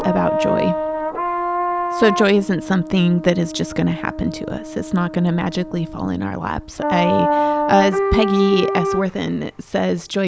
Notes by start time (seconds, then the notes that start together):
0.00 D#4
1.15 F4
2.26 D#4
6.78 D4
7.91 G4